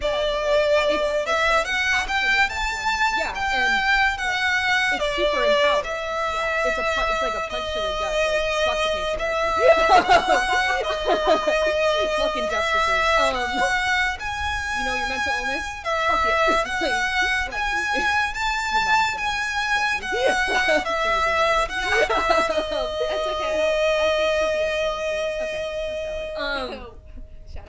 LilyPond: \new Staff \with { instrumentName = "violin" } { \time 4/4 \tempo 4 = 72 d''4. e''8 fis''8 g''8 a''4 | g''4 fis''4 d''4 e''4~ | e''4 dis''2 e''4 | fis''4 dis''2 e''4 |
fis''4 gis''2 e''4 | fis''4 gis''4 a''4 gis''4 | fis''4 e''4 fis''8 e''8 dis''4~ | dis''1 | }